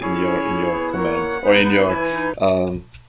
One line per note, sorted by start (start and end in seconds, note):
0.00 0.71 C#4
0.00 1.38 E4
0.00 0.93 G#4
0.00 0.92 C#5
0.71 0.94 B3
0.92 1.41 A#3
0.92 1.40 C#5
0.92 1.85 F#5
1.41 1.88 B3
1.41 1.86 D#4
1.41 2.34 B4
1.86 2.34 E3
1.86 2.10 E4
1.86 2.33 G#5
2.11 2.34 D#4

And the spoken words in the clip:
in your in your command or in your um,